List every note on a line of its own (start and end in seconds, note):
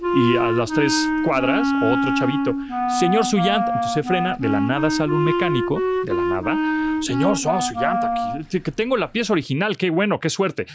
0.00 0.66 F4
0.66 1.33 D#4
1.33 2.67 C#4
2.67 3.33 B3
3.33 4.01 A#3
4.03 4.36 B3
4.38 4.71 C#4
4.71 5.05 D#4
5.05 5.72 F4
5.72 6.05 F#4
6.06 6.39 F4
6.39 7.05 D#4
7.05 7.39 C#4
7.40 7.72 B3
7.72 8.40 A#3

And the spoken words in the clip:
Y a las tres cuadras, otro chavito, señor, su llanta. Entonces se frena, de la nada sale un mecánico, de la nada, señor, su, su llanta, que, que tengo la pieza original, qué bueno, qué suerte.